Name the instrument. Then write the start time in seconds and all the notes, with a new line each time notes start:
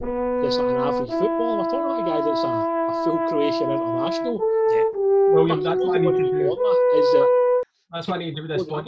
horn
0.01 B3
1.08 E4
4.38 A4
4.93 G4
5.48 F#4
6.56 B4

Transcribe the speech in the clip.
that's like an average footballer. We're talking about a guy that's a, a full Croatian international. William, But that's suppose what I the need to do. Is that That's what I need to do with this goes bunch.